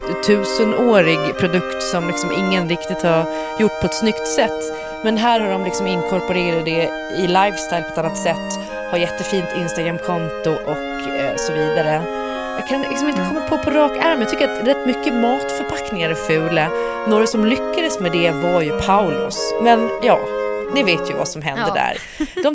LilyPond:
<<
  \new Staff \with { instrumentName = "violin" } { \time 4/4 \tempo 4 = 90 c''4. d''8 dis''4 f''4 | g''1 | f''2 g''2 | ais''4 gis''2 dis''4 |
f''4 g''4 gis''2~ | gis''4 fis''4 f''2 | dis''4 cis''4 dis''4 f''4 | dis''4 cis''4 c''4 cis''4 | }
  \new Staff \with { instrumentName = "clarinet" } { \time 4/4 g'2 c''4 ais'4~ | ais'1~ | ais'1~ | ais'4 c''2. |
cis''2 dis''4 cis''4 | dis''2 cis''2 | c''4 ais'4 gis'2 | ais'4 gis'8 g'8 gis'2 | }
  \new Staff \with { instrumentName = "trombone" } { \time 4/4 dis'4. f'8 g'4 f'4 | dis'1 | d'2 dis'2~ | dis'2. gis'4~ |
gis'4 ais'4 gis'8 fis'8 f'4 | dis'8 gis'2.~ gis'8~ | gis'8 fis'8 f'4 dis'4 cis'4 | ais4 dis'2 cis'4 | }
  \new Staff \with { instrumentName = "bassoon" } { \time 4/4 c'2. d'4 | dis'2 dis2 | ais2 dis'2 | g4 gis2. |
cis'4 ais4 c'4 cis'4 | c'2 cis'4 cis4 | gis4 ais4 c'4 cis'4 | g4 dis4 gis4 f4 | }
>>